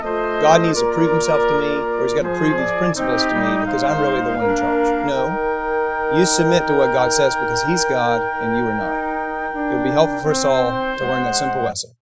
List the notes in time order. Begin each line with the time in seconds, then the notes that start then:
0.00 A3 F4 C5 D#5
0.73 A#3 A#4 D5
2.19 F3 G#4 C5
2.57 D5
2.93 C4 D#4 G4 D#5
3.33 G3
3.65 G#3 C5 F5
4.38 A#3 A#4
4.45 D4
5.10 D#3 D#4 G5
8.79 D#4
9.53 D4
10.23 C4 C5
11.00 G#3 F#5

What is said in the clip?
God needs to prove himself to me, or he's got to prove these principles to me because I'm really the one in charge. No. You submit to what God says because he's God and you are not. It would be helpful for us all to learn that simple lesson.